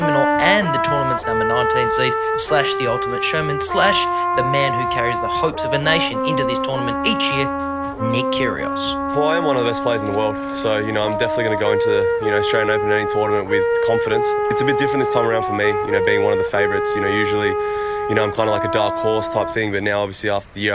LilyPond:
\new Staff \with { instrumentName = "trombone" } { \time 4/4 \tempo 4 = 98 d'4 e'4 a'2 | g'2 f'2~ | f'4 dis'8 cis'8 c'4 cis'4~ | cis'4 c'4 cis'2~ |
cis'2 dis'4 ais'4 | gis'2 ais'4 gis'4~ | gis'4 fis'8 gis'8 ais'4 gis'4~ | gis'2 e'2 | }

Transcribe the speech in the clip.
Minaur and the tournament's number 19 seed slash the ultimate showman slash the man who carries the hopes of a nation into this tournament each year, Nick Kyrgios. Well, I am one of the best players in the world, so you know I'm definitely going to go into the you know Australian Open any tournament with confidence. It's a bit different this time around for me, you know, being one of the favourites. You know, usually, you know, I'm kind of like a dark horse type thing, but now obviously after the year